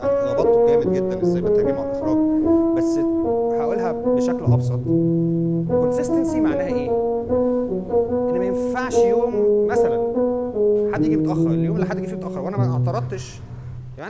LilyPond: \new Staff \with { instrumentName = "tuba" } { \time 4/4 \tempo 4 = 148 cis'4 ais4 fis4 f8 gis8 | cis'4 dis'4 e'2 | ais2 b4 b,4 | e2 b4 e'8 dis'8 |
cis'8 b8 ais4 b4 fis8 ais8 | b2 ais4 gis4 | ais4 b4 gis4 dis4 | e4 fis2 b,4 | }